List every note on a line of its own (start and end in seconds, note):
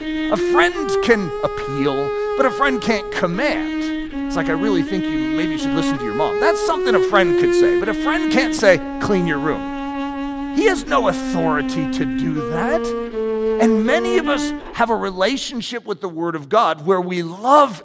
0.00 0.35 D#4
0.35 0.73 F4
0.74 1.08 G4
1.08 3.33 G#4
3.33 4.08 D#4
4.12 4.86 C#4
4.86 5.58 D#4
5.58 5.96 C#4
5.96 6.71 G#4
6.72 7.09 F#4
7.11 7.83 F4
7.83 8.58 D#4
8.59 10.84 C#4
10.87 12.35 C4
12.35 13.10 A#3
13.12 13.85 A3
13.85 14.22 A#3
14.22 14.59 D4